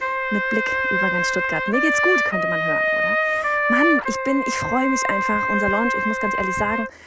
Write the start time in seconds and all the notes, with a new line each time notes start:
0.01 C5
1.73 D5
2.31 D#5
3.43 D5
4.04 C5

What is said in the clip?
mit Blick über ganz Stuttgart. Mir geht's gut, könnte man hören, oder? Mann, ich bin, ich freue mich einfach. Unser Launch, ich muss ganz ehrlich sagen,